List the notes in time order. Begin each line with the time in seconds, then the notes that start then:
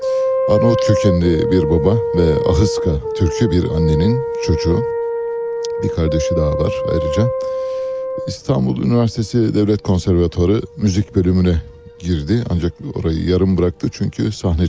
0.00 C5
1.21 A#4
3.01 A4
3.60 A#4
6.04 C5
8.41 A#4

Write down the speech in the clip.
Arnavut kökenli bir baba ve Ahıska Türk'ü bir annenin çocuğu. Bir kardeşi daha var ayrıca. İstanbul Üniversitesi Devlet Konservatuarı müzik bölümüne girdi ancak orayı yarım bıraktı çünkü sahne